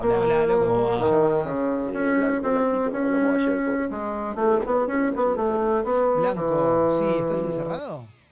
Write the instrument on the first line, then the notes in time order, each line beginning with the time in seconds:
bassoon
0.02 A#3
0.98 D#3
1.44 C#3
1.93 C#4
2.42 C4
2.92 C#4
3.90 G#3
4.35 A3
4.65 B3
4.87 C#4
5.15 B3
5.35 A3
5.83 B3
6.35 E3